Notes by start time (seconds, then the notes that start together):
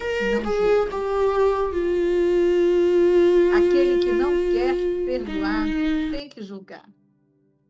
0.00 A#4
0.44 G#4
0.91 G4
1.72 F4
5.27 D#4